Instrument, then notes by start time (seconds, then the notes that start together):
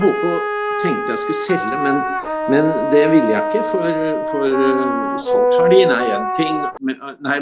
trombone
0.00 G#4
1.48 F#4
2.24 D#4
4.50 C#4
5.24 B3
5.98 F#4